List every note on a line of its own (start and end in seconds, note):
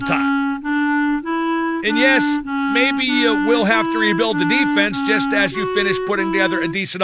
0.00 0.60 C#4
0.61 1.22 D4
1.22 1.83 E4
1.86 2.43 D4
2.43 3.04 C#4
3.04 3.65 D4
3.69 4.29 E4
4.29 4.88 D4
4.88 5.49 C#4
5.51 6.12 F#4
6.13 6.74 E4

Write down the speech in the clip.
time. And yes, maybe you will have to rebuild the defense just as you finish putting together a decent